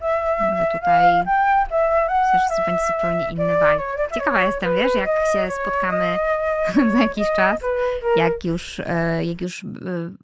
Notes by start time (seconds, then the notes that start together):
0.00 E5
0.81 F5
1.25 G5
1.70 E5
2.08 F#5
2.49 E5
3.37 D5
3.78 C#5
3.96 D5
4.10 E5
4.19 C#5
4.63 B4
5.04 D#5
5.47 C#5
5.89 D#5
6.74 C#5
7.17 D#5
7.61 B4
8.01 A#4